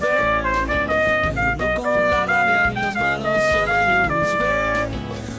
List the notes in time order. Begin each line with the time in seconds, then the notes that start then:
0.00 D5
0.44 C5
0.67 D5
0.87 D#5
1.35 F5
1.58 D#5
1.83 D5
2.27 F5
2.74 G5
2.95 F5
3.23 D#5
3.66 F5
4.09 D5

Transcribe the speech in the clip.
Ven pero no con la rabia y los malos sueños. Ven,